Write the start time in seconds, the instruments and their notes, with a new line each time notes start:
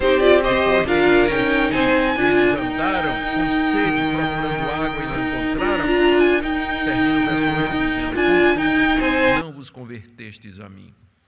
0.00 cello C4, viola D#4, violin G4 C5
0.20 viola F4, violin D5
0.43 viola G4, violin C5 D#5
0.86 cello D4, viola F4, violin A#4 F5
1.28 cello C#4, viola D#4, violin G5
1.71 cello C4, violin C5 G#5
2.16 cello D4, viola F4, violin A#4
2.55 viola D#4, cello D#4, violin G5
3.84 cello D#3
5.14 cello D#4
5.57 cello D4, viola F4, violin A#5
5.78 viola D#4
5.87 viola F4
6.20 violin G#5
6.40 viola D#4, cello D#4, violin G5
7.30 cello D#3
7.71 cello D#4
8.14 cello D4, viola F4, violin G#5
8.55 cello D#4, viola D#4, violin G5
8.98 cello C4, violin C5 G#5